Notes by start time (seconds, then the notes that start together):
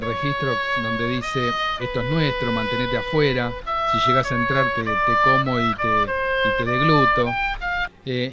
0.01 C#5
1.21 D#5
1.80 B4
3.66 E5
4.23 C#5
4.85 D5
5.45 E5
5.78 D5
6.07 C5
6.65 D5
7.25 G5
7.61 F5